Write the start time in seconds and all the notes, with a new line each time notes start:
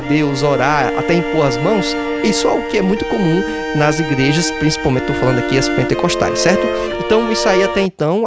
0.00 A#3 D4 A#4 F5
2.95 D#4 G5
4.92 D4 F4 F5
5.91 A3 C5 D#5
6.86 A#4 D5
6.93 A#3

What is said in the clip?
Deus, orar, até impor as mãos, isso é o que é muito comum nas igrejas, principalmente estou falando aqui as pentecostais, certo? Então, isso aí até então,